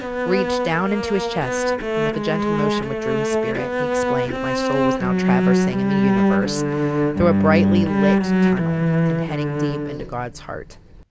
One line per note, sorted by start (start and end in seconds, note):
0.00 0.70 B3
0.70 1.41 A#3
1.43 1.78 B3
1.81 2.14 A3
2.14 2.83 G#3
2.83 3.55 A3
3.57 4.29 B3
4.31 4.99 C4
4.99 5.71 F#3
5.71 6.43 G3
6.44 7.15 D3
7.15 7.86 G2
7.86 8.21 G3
8.21 8.57 F#3
8.57 9.27 E3
9.27 9.98 D3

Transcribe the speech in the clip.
reached down into his chest and with a gentle motion withdrew his spirit. He explained my soul was now traversing in the universe through a brightly lit tunnel and heading deep into God's heart.